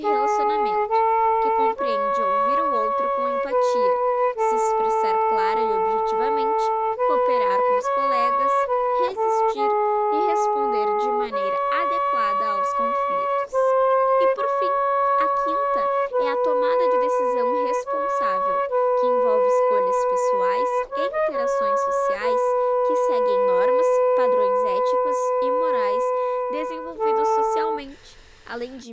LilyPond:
\new Staff \with { instrumentName = "saxophone" } { \time 4/4 \tempo 4 = 69 gis'4 a'4 cis''2 | b'4 a'2. | b'4 cis''4 b'8 a'8 gis'4~ | gis'4 cis''2~ cis''8 c''8~ |
c''8 cis''2 b'4.~ | b'8 cis''4 b'2~ b'8 | cis''16 dis''16 cis''4 b'2~ b'8~ | b'2. a'4 | }